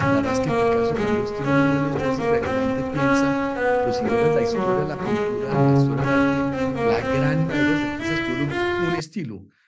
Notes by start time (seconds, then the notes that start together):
0.00 C#4
0.23 C4
0.47 A#3
0.97 G#3
1.44 C#4
1.99 C4
2.18 A#3
2.45 C4
2.95 C#4
3.55 B3
4.08 A#3
4.55 F#3
5.05 G#3
5.52 C#3
6.04 C#4
6.53 C4
6.75 A#3
7.00 C4
7.51 D4
7.99 E4
8.49 F4